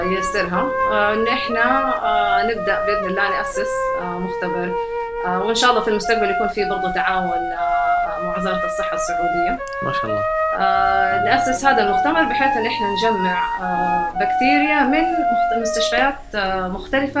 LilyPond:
\new Staff \with { instrumentName = "flute" } { \time 4/4 \tempo 4 = 119 cis''4 c''4 cis''4 dis''4 | f''4 dis''4 cis''4 c''4 | ais'1 | f''4 fis''2 f''4 |
dis''2 f''4 cis''4 | dis''4 f''2 fis''4 | gis''4 ais''2 gis''4 | fis''4 gis''8 fis''8 f''4 dis''4 | }